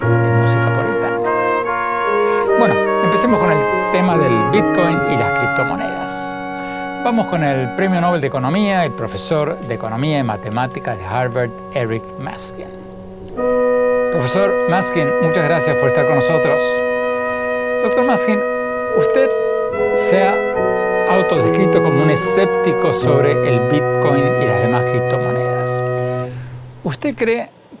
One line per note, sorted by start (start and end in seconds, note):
0.00 0.82 A#2
0.00 1.22 C#4
0.00 1.64 F4
0.00 1.22 A#4
0.82 2.05 A#3
1.22 1.63 D#4
1.22 1.64 C5
1.64 2.48 F4
1.64 3.29 A#4
1.64 2.46 C#5
2.05 2.44 G#3
2.44 3.26 G3
2.44 4.11 D#4
2.44 2.86 D#5
2.86 3.27 C#5
3.28 3.69 G#3
3.28 5.75 G#4
3.28 4.10 C5
3.69 4.10 F#3
4.10 4.51 F3
4.10 8.19 C#4
4.10 4.51 C#5
4.53 4.94 D#3
4.53 4.91 D#5
4.91 5.74 C#3
4.91 5.73 F5
5.74 13.34 F#3
5.74 13.36 A#4
5.74 8.23 F#5
8.19 19.70 F#4
8.19 13.36 C#5
13.35 18.89 B3
13.35 20.53 B4
13.35 19.71 D#5
18.89 19.71 A3
19.71 20.54 G#3
19.71 22.21 B3
19.71 20.54 E5
20.53 21.36 F#3
20.53 21.35 A4
20.53 21.35 D#5
21.35 22.18 E3
21.35 22.20 G#4
21.35 23.00 C#5
22.18 23.00 F#3
22.18 23.02 A#3
22.18 26.32 F#4
23.01 26.30 B2
23.01 26.31 B3
23.01 26.29 D#5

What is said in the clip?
de música por Internet. Bueno, empecemos con el tema del Bitcoin y las criptomonedas. Vamos con el Premio Nobel de Economía, el profesor de Economía y Matemáticas de Harvard, Eric Maskin. Profesor Maskin, muchas gracias por estar con nosotros. Doctor Maskin, usted se ha autodescrito como un escéptico sobre el Bitcoin y las demás criptomonedas. ¿Usted cree